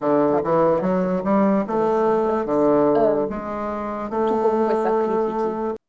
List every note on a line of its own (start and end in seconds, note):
0.00 0.41 D3
0.43 0.81 E3
0.81 1.22 F#3
1.23 1.64 G3
1.67 2.45 A3
2.45 3.27 D3
3.29 4.09 G#3
4.09 5.74 A3